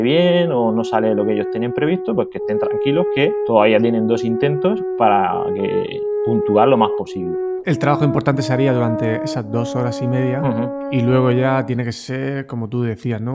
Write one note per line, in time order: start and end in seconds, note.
0.00 2.35 F#4
2.35 3.52 G#4
3.55 5.29 F#4
5.29 5.58 G#4
5.58 5.86 A4
5.86 7.04 G#4
7.04 7.63 F#4
7.67 8.25 E4
8.25 9.41 D#4
9.41 11.76 C#4